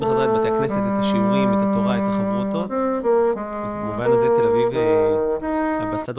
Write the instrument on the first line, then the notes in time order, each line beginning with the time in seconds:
bassoon
0.00 A3
0.68 G3
2.68 C4
3.02 A#3
3.34 G#3
4.03 A#3
4.73 D#3
5.40 D#4